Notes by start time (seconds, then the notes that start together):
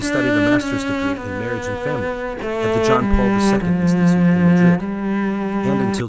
0.01 D4
0.61 C#4
1.17 B3
2.42 A3
2.99 G3
3.61 F3
4.79 G3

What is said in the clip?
studied a master's degree in marriage and family at the John Paul II Institute in Madrid, and until